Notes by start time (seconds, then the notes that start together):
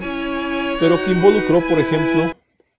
0.00 C#4 E4 C#5 G#5
0.78 D#4 F#4 F#5
1.18 B4
1.53 E4 G#5